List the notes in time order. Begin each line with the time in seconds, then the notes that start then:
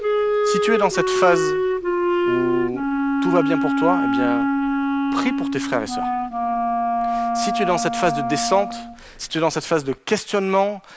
0.00 G#4
0.90 F#4
1.81 F4
2.72 C#4
5.85 B3
6.29 A#3